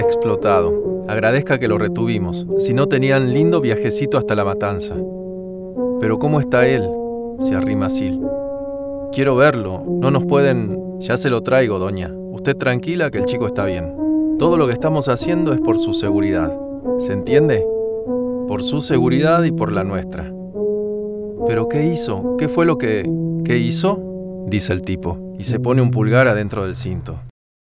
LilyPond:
\new Staff \with { instrumentName = "tuba" } { \time 4/4 \tempo 4 = 73 ais8 gis8 fis4 f4 g4 | gis2 fis4 b4 | ais4 c'4 cis'2 | f4 fis2. |
b8 cis'8 dis'8 b8 cis'8 dis'8 e'8 dis'8 | cis'8 b8 a4 b4 e4 | fis4 gis4 ais4 b4 | e4 fis2 b,4 | }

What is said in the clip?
explotado. Agradezca que lo retuvimos, si no tenían lindo viajecito hasta la matanza. Pero ¿cómo está él? se arrima Sil. Quiero verlo, no nos pueden... Ya se lo traigo, doña. Usted tranquila que el chico está bien. Todo lo que estamos haciendo es por su seguridad. ¿Se entiende? por su seguridad y por la nuestra. ¿Pero qué hizo? ¿Qué fue lo que... ¿Qué hizo? dice el tipo, y se pone un pulgar adentro del cinto.